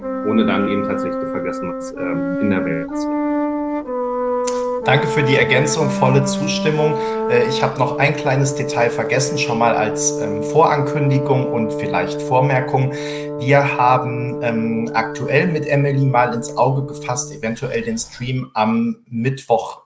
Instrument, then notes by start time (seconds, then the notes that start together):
bassoon
0.00 C4
1.94 C#4
2.89 D4
3.84 B3
4.80 A3
5.78 G3
6.73 A3
7.73 D3